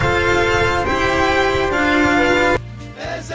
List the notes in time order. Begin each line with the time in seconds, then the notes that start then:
0.00 F4 A4 C5 F5
0.85 E4 G4 G5
1.69 D4 F4 F5
2.16 B4